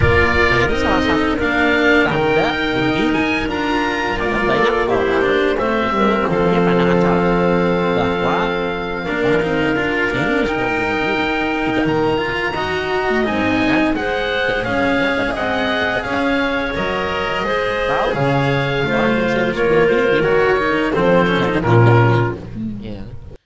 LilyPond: <<
  \new Staff \with { instrumentName = "oboe" } { \time 4/4 \tempo 4 = 86 d''4 dis''4 f''4 g''4~ | g''8 gis''8 ais''4 d''4 c''4 | e''4 f''2.~ | f''2. g''4~ |
g''4 ais''2 gis''4 | fis''4 f''4 fis''4 f''4 | dis''2 f''2 | cis''8 c''8 cis''4 c''4 ais'4 | }
  \new Staff \with { instrumentName = "clarinet" } { \time 4/4 ais'4. a'8 ais'2~ | ais'2~ ais'8 a'8 g'4 | c''8 ais'8 a'2.~ | a'4 ais'2.~ |
ais'2 dis''2 | c''4 cis''4 dis''4 cis''4~ | cis''4 c''4 cis''4 c''4 | ais'2 a'4 f'4 | }
  \new Staff \with { instrumentName = "cello" } { \time 4/4 f'4 dis'4 d'4 dis'4~ | dis'4 f'2 e'8 d'8 | c'1~ | c'4 d'8 dis'8 f'8 d'8 dis'4~ |
dis'4. f'8 fis'4 dis'4 | gis'1 | ais'4 gis'2 f'4~ | f'4 fis'8 dis'8 c'8 cis'16 dis'16 cis'4 | }
  \new Staff \with { instrumentName = "double bass" } { \time 4/4 ais4 c'4 ais4 dis4 | dis'4 d'4 ais2 | a8 g8 f2.~ | f4 ais8 c'8 d'8 ais8 dis'4~ |
dis'4 dis4 dis'4 c'4 | gis4 cis'4 c'4 cis'4 | fis4 gis4 cis4 a4 | ais4 dis4 f4 ais,4 | }
>>